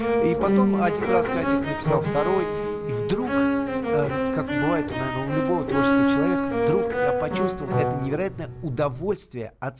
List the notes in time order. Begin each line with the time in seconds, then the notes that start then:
0.00 A#3
0.44 G3
0.82 G#3
1.04 A#3
1.26 C4
1.42 C#4
1.64 D#4
1.85 D#3
2.04 G#3
3.27 C#4
3.66 C4
3.83 A#3
4.09 C4
4.47 D4
4.91 D#4
5.28 C4
5.71 C#4
6.51 A#3
6.92 B3
7.31 F#3
7.71 B2